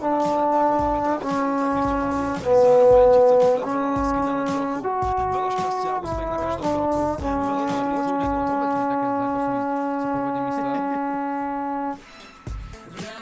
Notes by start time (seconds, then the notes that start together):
0.00 D4
1.22 C#4
2.42 B3
3.64 C#4
4.82 F#4
6.02 E4
6.60 D4
7.19 C#4